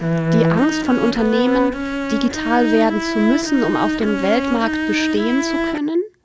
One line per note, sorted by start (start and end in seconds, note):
0.00 0.58 E3
0.58 0.85 D#4
0.85 1.14 C#4
1.16 1.72 B3
1.72 2.30 C#4
2.33 2.88 D#4
2.88 3.45 E4
3.45 4.02 D#4
4.04 4.60 C#4
4.60 5.18 D#4
5.18 5.75 E4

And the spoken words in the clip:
die Angst von Unternehmen, digital werden zu müssen, um auf dem Weltmarkt bestehen zu können